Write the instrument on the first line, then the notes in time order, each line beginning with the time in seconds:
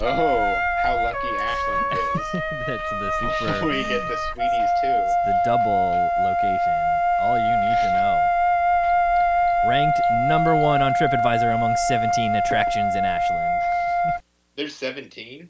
flute
0.04 F5
1.12 C#5
2.16 D#5
4.37 F5